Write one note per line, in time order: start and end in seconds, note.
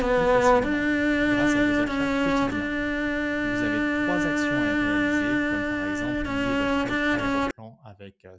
0.00 0.62 B3
0.62 1.87 D4
1.87 2.49 C#4
2.50 6.25 D4
6.25 6.88 C#4
6.89 7.19 D4
7.19 7.50 C#4